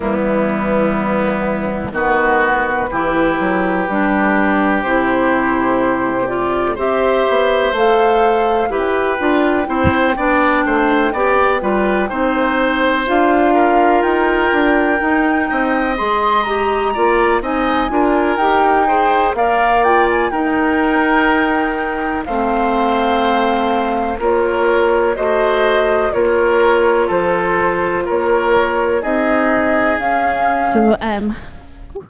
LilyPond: <<
  \new Staff \with { instrumentName = "flute" } { \time 4/4 \tempo 4 = 62 e'2 b'2~ | b'4 c''4. d''8 e''4 | f''4 g''2.~ | g''4. f''4 g''4.~ |
g''8 c'''8 ais''4 gis''4 g''4 | f''8 g''16 gis''16 g''2 f''4~ | f''4 cis''4 dis''4 cis''4 | c''4 cis''4 dis''4 f''4 | }
  \new Staff \with { instrumentName = "oboe" } { \time 4/4 b2 fis'4 g'4~ | g'2. c''4~ | c''4 b'4 c''8 d''8 c''8 d''8 | b'8 c''4. ais'2 |
dis''4. d''8 dis''8 ais'4 c''8 | d''4 ais'2 c''4~ | c''4 ais'4 c''4 ais'4 | a'4 ais'4 gis'2 | }
  \new Staff \with { instrumentName = "clarinet" } { \time 4/4 g2 b4 e'4 | d'4 e'4. f'8 g'4 | a'4 g'8 f'8 e'8 d'4 g'8 | f'8 dis'4 f'2 dis'8~ |
dis'8 gis'8 g'8 f'8 dis'8 f'8 g'8 gis'8 | ais'8 f'8 dis'2 c'4~ | c'4 f'4 fis'4 f'4~ | f'2 dis'4 cis'4 | }
  \new Staff \with { instrumentName = "bassoon" } { \time 4/4 e2 dis4 e8 fis8 | g4 c2 c'8 b8 | a4 e'8 d'8 c'8 b8 a8 b8 | g8 c'4 d'4 dis'8 d'8 dis'8 |
c'8 gis4 ais8 c'8 d'8 dis'4 | ais4 dis'2 a4~ | a4 ais4 a4 ais4 | f4 ais4 c'4 cis'4 | }
>>